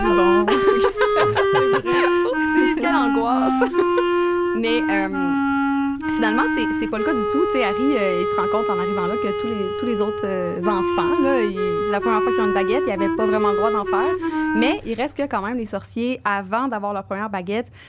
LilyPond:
\new Staff \with { instrumentName = "clarinet" } { \time 4/4 \tempo 4 = 130 f'4 g'4 gis'4 g'4 | f'4 dis'4 cis'4 c'4 | f'2 dis'4 cis'4~ | cis'4 dis'2 gis'4~ |
gis'1~ | gis'2. f'4~ | f'4 gis'4 fis'2 | e'8 fis'8 gis'4 fis'8. e'16 dis'4 | }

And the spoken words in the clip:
Il dit bon, c'est c'est vrai. Oupsie, quelle angoisse. Mais euh, finalement, c'est pas le cas du tout. Tu Harry, euh, il se rend compte en arrivant là que tous les, tous les autres euh, enfants, c'est la première fois qu'ils ont une baguette, ils n'avaient pas vraiment le droit d'en faire. Mais il reste que quand même les sorciers, avant d'avoir leur première baguette,